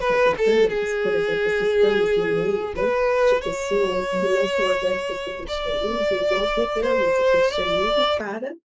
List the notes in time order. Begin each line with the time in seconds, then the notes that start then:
0.00 B4
0.37 A4
0.69 G#4
2.75 B4
3.41 C#5
5.47 D5
6.82 C5
7.51 D5